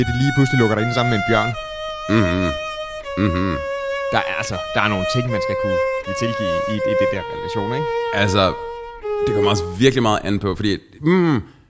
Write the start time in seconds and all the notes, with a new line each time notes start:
0.00 F#5
0.78 F5
1.53 D#5
3.03 C#5
4.52 D#5
5.28 C5
6.04 C#5
6.77 C5
7.15 A#4
9.01 G#4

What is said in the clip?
at de lige pludselig lukker dig ind sammen med en bjørn. Mhm. Mhm. Der er, altså, der er nogle ting, man skal kunne give tilgive i, i det der relation, ikke? Altså, det kommer også virkelig meget an på, fordi, mm,